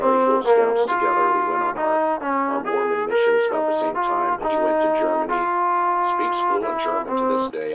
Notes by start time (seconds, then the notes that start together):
0.01 C4
0.44 A#3
0.87 F4
1.76 D#4
2.21 C#4
2.65 G#4
3.09 A#4
3.52 D#4
3.95 F4
4.43 D#4
5.29 F4
6.62 E4
7.08 C4